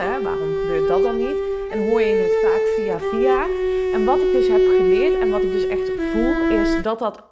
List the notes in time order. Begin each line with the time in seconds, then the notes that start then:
0.00 G4
1.69 A4
3.00 G4
3.42 F#4
5.98 E4